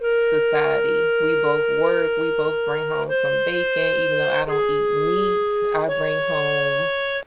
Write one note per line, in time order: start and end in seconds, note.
0.00 3.07 A#4
3.07 4.45 C5
4.46 5.84 G#4
5.87 7.23 C#5